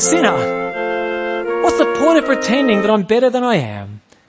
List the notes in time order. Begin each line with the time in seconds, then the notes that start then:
0.00 F3 C4 A4 F5
0.72 A3 F4 C5
1.43 A#3 A#4 C#5
2.16 C4 D#4 D#5
2.57 A4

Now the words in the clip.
sinner? What's the point of pretending that I'm better than I am?